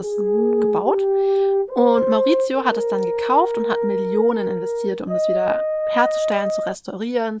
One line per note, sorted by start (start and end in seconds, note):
0.00 0.83 G#4
0.83 1.67 G4
1.68 2.52 C5
2.54 5.07 A#4
5.07 6.75 D#5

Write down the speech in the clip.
es Uh. gebaut. Und Maurizio hat es dann gekauft und hat Millionen investiert, um das wieder herzustellen, zu restaurieren,